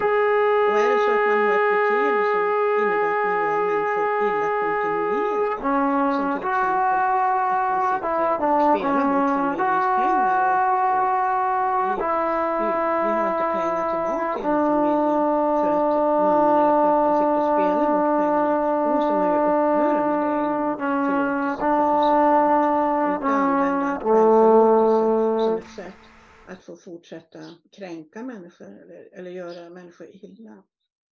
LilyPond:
\new Staff \with { instrumentName = "trombone" } { \time 4/4 \tempo 4 = 75 gis'1~ | gis'2. cis'4 | fis'2 e'8 d'8 cis'4 | fis'2. e'4~ |
e'2 d'2~ | d'1~ | d'2 cis'4 d'4~ | d'4 cis'4 a2 | }